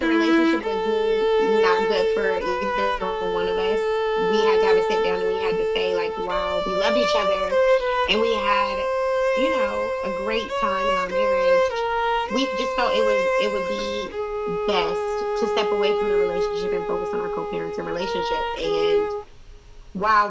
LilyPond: \new Staff \with { instrumentName = "violin" } { \time 4/4 \tempo 4 = 100 e'4 a'2. | b'4 a'2.~ | a'2~ a'8 d''4.~ | d''8 c''8 b'8 c''2~ c''8~ |
c''4. cis''4 c''4 ais'8~ | ais'8 c''2. gis'8~ | gis'1~ | gis'2 ais'4 gis'4 | }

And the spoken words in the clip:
the relationship was n- not good for either one of us, we had to have a sit down and we had to say, like, wow, we loved each other and we had, you know, a great time in our marriage. We just felt it was it would be best to step away from the relationship and focus on our co-parenting relationship. And while